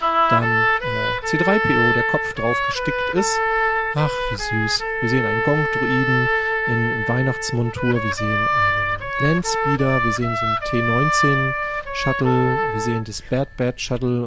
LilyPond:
\new Staff \with { instrumentName = "oboe" } { \time 4/4 \tempo 4 = 147 e'4 a'4 b'4 a'4~ | a'4.~ a'16 cis''4 b'4 a'16~ | a'4.~ a'16 b'4 gis'4 a'16~ | a'1~ |
a'2. b'8 cis''8 | d''2 cis''4 a'4 | d''4 e''4 d''2~ | d''4 cis''4 a'2 | }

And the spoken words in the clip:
dann äh, C3PO der Kopf drauf gestickt ist. Ach, wie süß. Wir sehen einen Gong-Druiden in Weihnachtsmontur, wir sehen einen Landspeeder, wir sehen so ein T19-Shuttle, wir sehen das Bad Bad Shuttle.